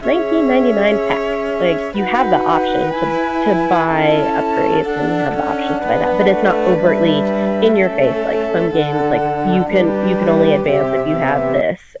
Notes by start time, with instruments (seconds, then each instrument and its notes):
0.00 cello C#4, horn G#4, violin C#5, flute E5
1.93 cello D#4, horn F#4, violin B4, flute F#5
2.90 horn E4, cello E4, flute G#5
3.85 cello C#4, violin A4, flute A5
4.83 horn D4, cello D4, flute F#5
5.34 cello C#4
5.80 cello B3, violin B4
6.30 cello A3
6.79 cello G3, flute E5
7.73 cello A3, horn C#4, violin A4
8.71 cello D3, horn D4, flute F#5
9.67 cello G3, violin G4, flute B4
10.62 cello C3, horn C4, flute E5
11.15 horn B3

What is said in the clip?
1999 pack. Like you have the option to to buy upgrades and you have the options to buy that, but it's not overtly in your face like some games like you can you can only advance if you have this